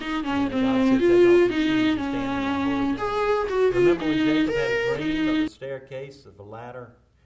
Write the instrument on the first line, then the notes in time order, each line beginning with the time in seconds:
viola
0.00 D#4
0.23 C#4
0.51 C4
1.00 F4
1.50 D#4
1.96 C#4
2.97 G#4
3.49 F#4
3.72 F4
4.00 D#4
4.48 A#4
4.98 D#4